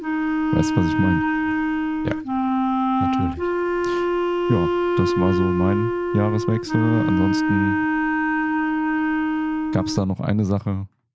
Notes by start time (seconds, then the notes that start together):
0.00 D#4
2.24 C4
3.36 F4
6.66 D#4